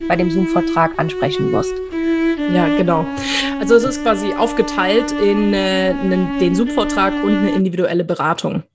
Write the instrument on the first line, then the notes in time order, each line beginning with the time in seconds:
viola
0.00 E4
0.94 F#4
1.92 E4
2.37 D4
2.84 C#4
3.79 D4
5.69 C#4
6.65 D4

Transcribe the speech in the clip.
bei dem Zoom-Vortrag ansprechen wirst. Ja, genau. Also es ist quasi aufgeteilt in äh, den Zoom-Vortrag und eine individuelle Beratung.